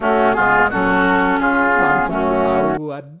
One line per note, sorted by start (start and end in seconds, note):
0.00 0.35 A3
0.00 0.34 A3
0.00 0.35 C#4
0.00 0.33 F#4
0.33 0.72 G#3
0.33 0.69 B3
0.33 0.70 F4
0.33 0.68 G#4
0.70 1.38 F#3
0.70 1.74 C#4
0.70 1.39 F#4
0.70 1.39 A4
1.38 2.08 C#3
1.38 2.09 F4
1.38 2.09 G#4
1.74 2.07 B3
2.07 2.77 F#2
2.07 2.77 A3
2.07 2.77 C#4
2.07 2.77 F#4